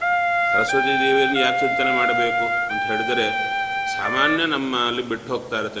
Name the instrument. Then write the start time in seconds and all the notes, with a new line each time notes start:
trumpet
0.00 F5
0.68 G5
1.35 F5
2.69 G5
4.04 D5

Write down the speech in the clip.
ಸರಸ್ವತೀ ದೇವಿಯನ್ನು ಯಾಕೆ ಚಿಂತನೆ ಮಾಡಬೇಕು ಅಂತ ಹೇಳಿದರೆ, ಸಾಮಾನ್ಯ ನಮ್ಮಲ್ಲಿ ಬಿಟ್ಟು ಹೋಗ್ತಾ ಇರುತ್ತೆ.